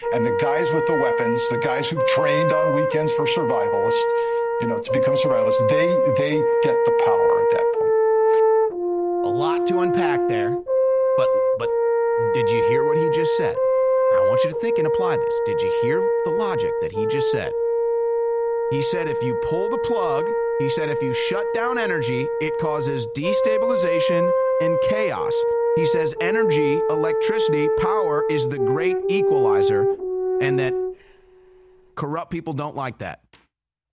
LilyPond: \new Staff \with { instrumentName = "horn" } { \time 4/4 \tempo 4 = 62 ais'2 c''4 ais'4~ | ais'4 c''4. ais'4. | a'4 f'2 c''4 | ais'2 c''4 ais'4~ |
ais'4. a'8 ais'2~ | ais'1 | c''2 ais'4 a'4~ | a'4. g'16 fis'16 g'4 fis'4 | }